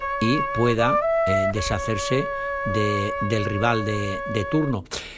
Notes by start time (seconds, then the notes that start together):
0.00 C#5
0.77 D5
1.01 E5
1.55 C#5